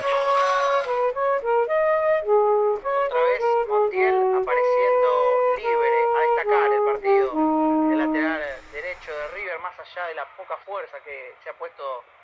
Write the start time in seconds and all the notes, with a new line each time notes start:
0.00 C#5
0.84 B4
1.12 C#5
1.41 A#4
1.67 D#5
2.22 G#4
2.82 C#5
3.09 B4
3.38 A#4
3.66 G#4
3.89 F#4
4.47 B4
5.62 A#4
6.42 G#4
7.00 G4
7.30 D#4